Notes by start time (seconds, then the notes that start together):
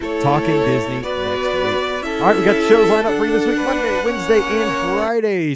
0.00 A3 E4 A4 C#5
1.01 B3 F#4 B4 D5
2.00 C#4 E4 A4 E5
3.05 D4 F#5
3.56 B4
4.05 A#3 C#4 C#5